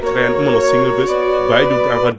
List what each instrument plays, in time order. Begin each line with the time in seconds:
0.00 bassoon A#3, viola F#4, violin C#5, saxophone C#5
1.07 bassoon B3, violin D5
1.61 saxophone B4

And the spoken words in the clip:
drei Jahren immer noch Single bist, weil du einfach